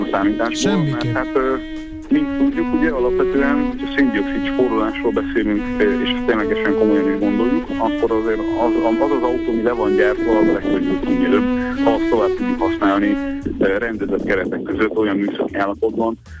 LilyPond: \new Staff \with { instrumentName = "viola" } { \time 4/4 \tempo 4 = 143 dis'1~ | dis'4 cis'4 b4 fis4 | b4 cis'2.~ | cis'4~ cis'16 b2 a8.~ |
a4~ a16 b4 cis'8 d'8 e'8.~ | e'2.~ e'16 fis'8.~ | fis'16 e'4 d'8 cis'8 b4.~ b16 | cis'8 e'8 fis'8 b8 e'8 d'8 cis'4 | }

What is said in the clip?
a számításból. Semmiképp. Mert hát mint tudjuk, ugye alapvetően, hogyha széndiokszid spórolásról beszélünk, és ezt ténylegesen komolyan is gondoljuk, akkor azért az az, az autó, ami le van gyártva, az a legkörnyezetkímélőbb, ha azt tovább tudjuk használni rendezett keretek között olyan műszaki állapotban,